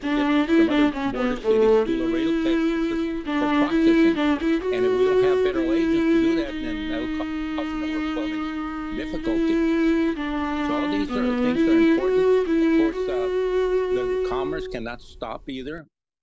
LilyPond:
\new Staff \with { instrumentName = "viola" } { \time 4/4 \tempo 4 = 130 d'4 e'8 d'8 cis'8 b8 a4 | e'2. d'4 | e'4 d'8 e'8 fis'2 | e'2 dis'2~ |
dis'1 | e'2 d'2 | b4 e'4 fis'4 e'4 | fis'1 | }